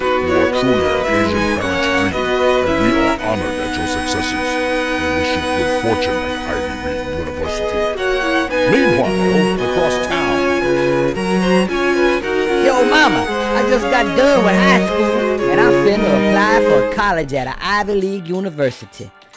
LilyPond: <<
  \new Staff \with { instrumentName = "violin" } { \time 4/4 \tempo 4 = 113 b'8 cis''8 dis''4 e''8 gis''8 fis''4 | dis''4 e''4 fis''2~ | fis''1~ | fis''2 dis''4 fis''4 |
gis''4 ais''4 gis''2~ | gis''4 ais''4 gis''4 fis''4~ | fis''2 f''8 dis''4.~ | dis''4 cis''4 dis''4 c''4 | }
  \new Staff \with { instrumentName = "violin" } { \time 4/4 fis'4 b'2 cis''4 | b'4. ais'8 b'2~ | b'1~ | b'2. cis''4 |
b'4 ais'4 dis''4 cis''4 | b'4 ais'8 c''8 cis''8 b'8 ais'4 | gis'8 ais'8 c''4 cis''2 | c''4 gis'4 ais'4 gis'4 | }
  \new Staff \with { instrumentName = "viola" } { \time 4/4 dis'8 e'8 fis'4 e'8 dis'8 cis'4 | fis'4 e'4 dis'2~ | dis'1~ | dis'2 gis'4 fis'8 e'8 |
dis'8 f'8 fis'2 f'4~ | f'4 fis'4 f'4 fis'8 f'8 | dis'4 gis'2 ais'4 | gis'8 fis'8 f'4 dis'2 | }
  \new Staff \with { instrumentName = "cello" } { \time 4/4 b4. ais8 gis4 ais4 | b4 cis'4 b2~ | b1~ | b2. ais4 |
b4 fis4 b4 cis'4 | cis4 fis4 cis'4 dis'8 cis'8 | c'8 ais8 gis4 cis'4 fis4 | gis4 cis4 g4 gis4 | }
>>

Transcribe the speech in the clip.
You are truly an Asian parent's dream, and we are honored at your successes. We wish you good fortune at Ivy League University. Meanwhile, across town. Yo, mama, I just got done with high school and I'm finna apply for college at an Ivy League university.